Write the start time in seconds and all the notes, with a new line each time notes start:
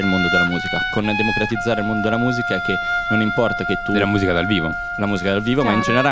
0.00 F5
0.50 F#5
1.03 G#5
1.54 F5
5.58 C#5